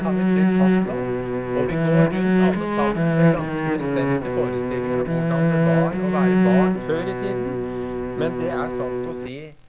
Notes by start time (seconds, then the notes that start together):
0.00 F#3
0.85 B2
1.70 E3
2.11 F#3
2.54 G#3
2.95 E3
3.38 D#3
3.79 C#3
4.21 B2
5.06 E3
5.93 F#3
6.74 B2